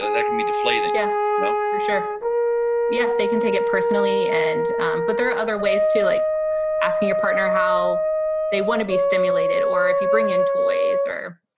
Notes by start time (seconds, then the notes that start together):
0.00 G#4
2.21 A#4
5.56 D#5
8.88 C#5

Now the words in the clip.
That can be deflating. Yeah. No, for sure yeah they can take it personally and um, but there are other ways too like asking your partner how they want to be stimulated or if you bring in toys or